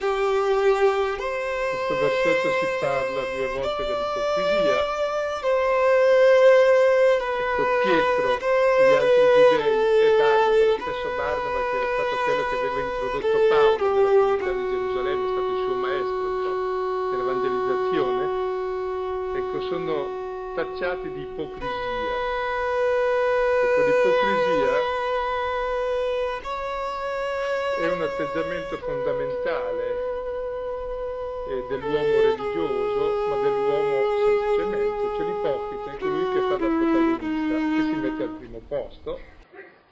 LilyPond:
\new Staff \with { instrumentName = "violin" } { \time 4/4 \tempo 4 = 50 g'4 c''2 d''4~ | d''8 c''4. b'4 c''8 b'8 | a'4 b'2 a'8 g'8 | fis'1~ |
fis'2 b'2~ | b'2 cis''2 | b'2~ b'8 a'8 gis'4~ | gis'2 fis'8 e'8 dis'4 | }